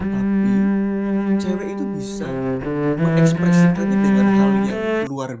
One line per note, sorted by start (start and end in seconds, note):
0.00 2.23 G3
2.23 2.60 C3
2.64 2.98 D3
2.98 3.35 E3
3.38 3.75 F3
3.75 4.69 G3
4.70 5.07 A3